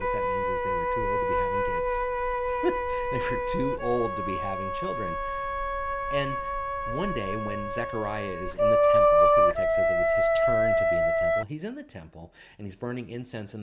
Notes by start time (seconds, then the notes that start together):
0.00 B4
3.77 C#5
8.57 D5
9.55 E5